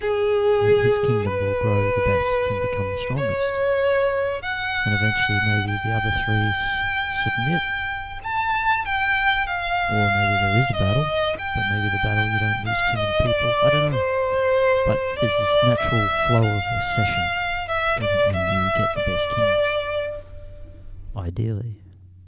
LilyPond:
\new Staff \with { instrumentName = "violin" } { \time 4/4 \tempo 4 = 95 gis'2 b'2~ | b'4 cis''2 fis''4~ | fis''4 g''2.~ | g''4 a''4 g''4 f''4~ |
f''4 dis''4 g''2 | f''8 dis''8 d''4 c''2 | d''4 e''4 f''2 | e''8 d''8 e''4 d''2 | }